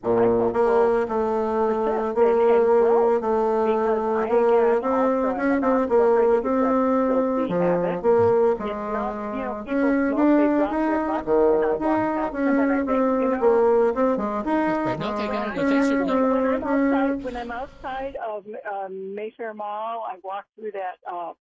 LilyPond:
\new Staff \with { instrumentName = "bassoon" } { \time 4/4 \tempo 4 = 112 ais,4 ais4 a2 | ais2 a2 | ais4 c'4 cis'8 c'8 ais4 | c'2 f4 ais4 |
gis2 cis'4 d'4 | dis'4 dis4 dis'4 cis'4 | c'4 ais4 c'8 gis8 dis'4 | gis4 cis'4 c'4 cis'4 | }